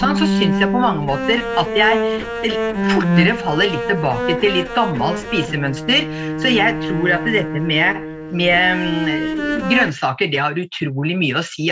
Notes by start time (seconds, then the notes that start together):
0.00 G3
1.10 C4
1.37 A#3
1.64 A3
2.22 A#3
2.47 A3
2.74 G3
3.01 F3
3.29 A#3
4.11 B3
4.44 C4
4.66 A#3
4.97 G#3
5.23 A#3
5.47 D#3
8.54 D#4
9.37 D4
9.60 C4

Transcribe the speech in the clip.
sånn, så syns jeg på mange måter at jeg fortere faller litt tilbake til litt gammelt spisemønster. Så jeg tror at dette med med mm, grønnsaker, det har utrolig mye å si.